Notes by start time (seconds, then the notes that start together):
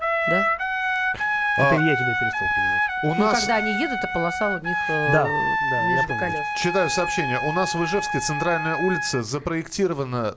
0.00 E5
0.58 F#5
1.17 G#5
1.75 F#5
2.32 G#5
2.88 F#5
4.63 G#5
5.23 A5
6.08 G#5